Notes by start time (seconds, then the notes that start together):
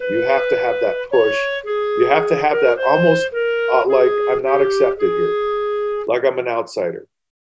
0.00 B4
1.10 C#5
1.64 G#4
2.49 A#4
2.76 C5
3.32 A#4
3.86 G#4
4.42 G4
4.96 G#4